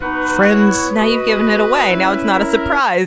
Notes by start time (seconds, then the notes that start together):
0.00 B3 D#4 F#4 B4
0.46 E4 C#5
0.93 F#4 B4 D#5
1.88 C#4 E4 E5
2.33 A#4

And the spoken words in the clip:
Friends, Now you've given it away. Now it's not a surprise.